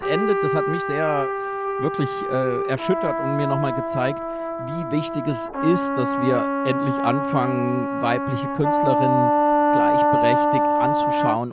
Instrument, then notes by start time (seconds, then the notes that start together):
trombone
0.01 G4
2.77 E4
5.53 C#4
8.62 D4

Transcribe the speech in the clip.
endet, das hat mich sehr wirklich äh, erschüttert und mir nochmal gezeigt, wie wichtig es ist, dass wir endlich anfangen, weibliche Künstlerinnen gleichberechtigt anzuschauen